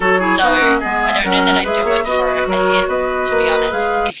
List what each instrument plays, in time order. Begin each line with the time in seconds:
0.00 bassoon F#3, clarinet F#4, oboe A4, flute C#5
0.19 clarinet E4, oboe G#4
0.39 bassoon B3, clarinet D#4, oboe F#4, flute D#5
0.60 bassoon A#3, clarinet C#4
0.80 bassoon G#3, clarinet B3, oboe G#4
1.02 flute E5
1.23 bassoon F#3, clarinet C#4, oboe A#4, flute F#5
1.63 bassoon G#3, clarinet G#4, oboe B4, flute E5
1.83 bassoon A#3, oboe C#5
2.04 bassoon B3, clarinet F#4, oboe D#5, flute D#5
2.26 oboe B4
2.46 bassoon F#3, oboe A#4, flute C#5
2.87 bassoon B3, oboe B4, flute D#5
3.30 bassoon A#3
3.69 bassoon G#3, clarinet G#4, flute F5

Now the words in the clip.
So I don't know that I'd do it for a hit, to be honest, if